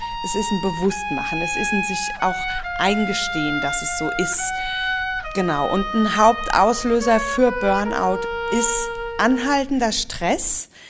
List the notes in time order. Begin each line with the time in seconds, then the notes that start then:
0.00 A#5
0.89 G#5
2.19 F#5
2.62 F5
4.37 F#5
5.23 D#5
7.00 C#5
7.40 B4
7.84 A#4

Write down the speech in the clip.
es ist ein Bewusstmachen, es ist ein sich auch eingestehen, dass es so ist. Genau. Und ein Hauptauslöser für Burnout ist anhaltender Stress,